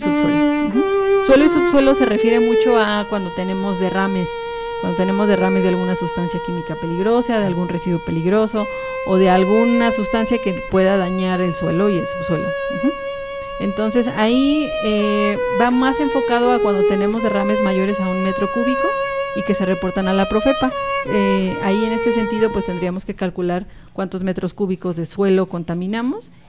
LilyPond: \new Staff \with { instrumentName = "violin" } { \time 4/4 \tempo 4 = 84 d'4 g'4 f'8 g'8 a'4 | ais'1~ | ais'1 | c''2. cis''4~ |
cis''1 | dis''4 cis''8 b'8 ais'4 gis'4 | c''4 cis''2. | dis''4 cis''8 b'8 ais'2 | }